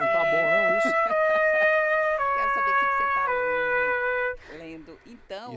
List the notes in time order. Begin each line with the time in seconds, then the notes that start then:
0.00 E5
1.09 D#5
2.18 C#5
3.27 B4